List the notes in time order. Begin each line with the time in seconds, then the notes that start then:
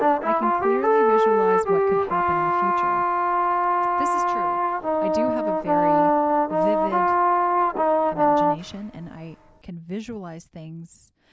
0.00 D4
0.22 E4
0.42 F4
0.61 G4
0.82 A4
1.65 G4
2.10 F4
4.82 D#4
5.65 D4
6.49 D#4
6.91 F4
7.77 D#4
8.15 D4